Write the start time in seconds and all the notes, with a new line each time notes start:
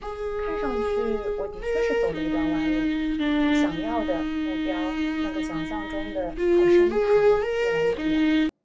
0.01 G#4
1.62 A#4
2.13 D#4
3.19 D4
3.71 D#4
6.37 F4
6.91 G#4
7.42 A#4
7.97 D#4